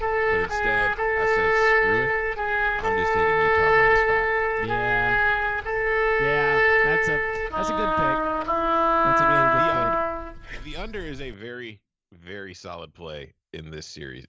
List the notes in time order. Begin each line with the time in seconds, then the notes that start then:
0.00 A4
0.49 G#4
0.97 A4
2.36 G#4
2.82 A4
4.68 G#4
5.64 A4
7.50 D#4
8.46 E4